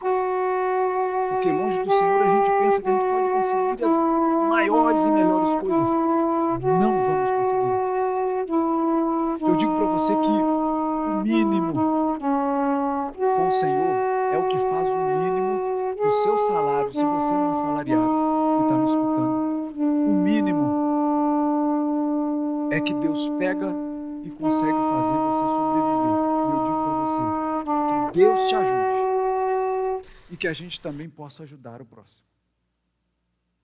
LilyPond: \new Staff \with { instrumentName = "saxophone" } { \time 4/4 \tempo 4 = 64 fis'2 g'4 fis'4 | e'4 dis'4 e'4 fis'4~ | fis'4 e'4 dis'2 | e'8 dis'8 cis'4 fis'2~ |
fis'4 gis'4 d'4 dis'4~ | dis'4 d'2.~ | d'2 dis'2~ | dis'4. d'8 fis'2 | }